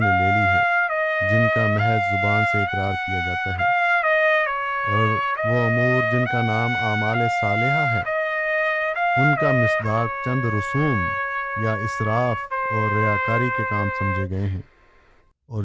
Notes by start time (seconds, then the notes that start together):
0.00 F5
0.89 D#5
1.78 F5
2.67 F#5
3.58 F5
4.03 D#5
4.46 C#5
5.36 D#5
6.25 F#5
7.14 F5
8.05 D#5
8.95 F5
9.36 D#5
9.83 C#5
12.50 C5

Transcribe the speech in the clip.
نے لے لی ہے، جن کا محض زبان سے اقرار کیا جاتا ہے۔ اور وہ امور جن کا نام اعمال صالحہ ہے، ان کا مصداق چند رسوم یا اسراف اور ریاکاری کے کام سمجھے گئے ہیں۔ اور